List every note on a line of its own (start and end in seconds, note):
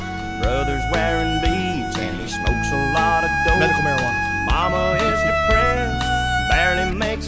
0.00 2.30 F#5
2.30 4.61 G#5
4.61 5.76 E5
5.76 6.91 F#5